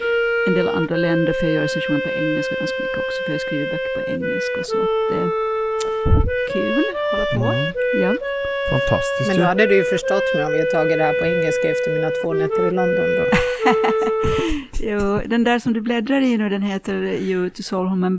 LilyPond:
\new Staff \with { instrumentName = "clarinet" } { \time 4/4 \tempo 4 = 132 ais'2 c''2~ | c''1~ | c''4~ c''16 b'4 a'4.~ a'16~ | a'4.~ a'16 b'8 cis''4 d''8.~ |
d''16 cis''8. b'4 cis''2~ | cis''4 b'4 c''4 b'4~ | b'2. g'8 a'8 | b'2 a'2 | }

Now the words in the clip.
en del andra länder, för jag gör sessioner på engelska ganska mycket också, för jag skriver böcker på engelska, så att det är kul att hålla på. Mm. Ja. Fantastiskt Men ju. då hade du ju förstått mig om vi hade tagit det här på engelska efter mina två nätter i London då. Jo, den där som du bläddrar i nu, den heter You to Soul Home and